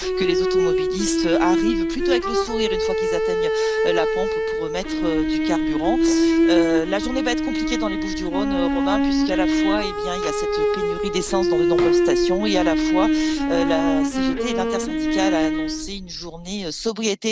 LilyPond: \new Staff \with { instrumentName = "viola" } { \time 4/4 \tempo 4 = 121 fis'2 e'2 | f'8 g'8 a'2.~ | a'4.~ a'16 dis'2 e'16~ | e'4.~ e'16 dis'2~ dis'16~ |
dis'8. cis'2 dis'4 gis'16~ | gis'2~ gis'8. f'4~ f'16~ | f'4 dis'2 cis'4~ | cis'8 c'8 ais4 dis'2 | }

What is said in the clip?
que les automobilistes arrivent plutôt avec le sourire une fois qu'ils atteignent la pompe pour remettre du carburant. la journée va être compliquée dans les Bouches du Rhône Romain, puisqu'à la fois, eh bien, il y a cette pénurie d'essence dans de nombreuses stations, et à la fois, euh, la CGT et l'intersyndicale a annoncé une journée euh, sobriété